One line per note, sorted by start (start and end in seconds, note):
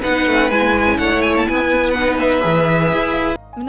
0.00 0.26 B3
0.00 0.49 D#4
0.00 0.96 B4
0.00 0.50 F#5
0.26 0.50 A3
0.50 0.98 G#3
0.50 1.96 E4
0.50 0.97 G#5
0.97 1.46 A3
0.97 1.47 C#5
0.97 1.21 F#5
1.21 1.33 G#5
1.37 1.48 A5
1.47 2.44 B3
1.47 3.36 B4
1.47 1.90 G#5
1.90 2.14 F#5
1.96 2.40 D#4
2.19 3.36 E5
2.40 2.92 E3
2.40 3.36 G#4
2.92 3.36 E4